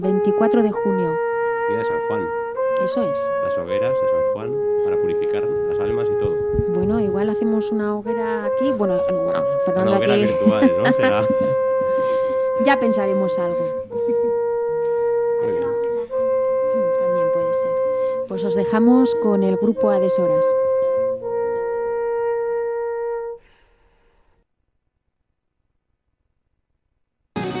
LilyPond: \new Staff \with { instrumentName = "horn" } { \time 4/4 \tempo 4 = 82 gis'4 ais'2~ ais'8 c''8 | cis''4 c''4 gis'2~ | gis'2. ais'8 c''8 | cis''2 c''2~ |
c''2. ais'4~ | ais'2 c''2~ | c''4 ais'2 c''4~ | c''4 ais'2. | }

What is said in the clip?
24 de junio. Día de San Juan. Eso es. Las hogueras de San Juan para purificar las almas y todo. Bueno, igual hacemos una hoguera aquí. Bueno, no, bueno, Fernando Una hoguera aquí- virtual, ¿no? Será. ya pensaremos algo. Muy bien. También puede ser. Pues os dejamos con el grupo Adesoras.